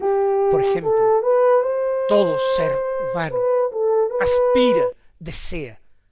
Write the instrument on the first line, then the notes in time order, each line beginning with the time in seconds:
horn
0.00 G4
0.82 A4
1.22 B4
1.62 C5
3.30 B4
3.72 A4
4.09 B4